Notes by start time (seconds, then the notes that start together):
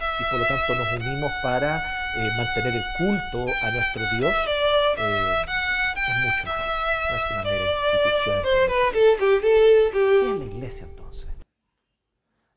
0.00 E5
0.99 F#5
3.46 G5
3.96 F#5
4.21 E5
4.46 D5
4.96 E5
5.47 F#5
5.95 G5
6.46 E5
7.44 D5
8.43 C5
8.68 B4
8.93 A4
9.20 G4
9.42 A4
9.93 G4